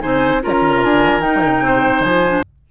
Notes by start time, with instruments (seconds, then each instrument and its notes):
0.00 bassoon C4, clarinet D#4, oboe C5, flute G#5
0.41 bassoon C#4, clarinet F4, oboe A#4, flute A#5
0.83 bassoon D4, flute G#5
1.20 bassoon D#4, clarinet D#4, flute G5
1.62 bassoon C4, oboe C5
2.02 bassoon F3, flute G#5
2.27 clarinet D4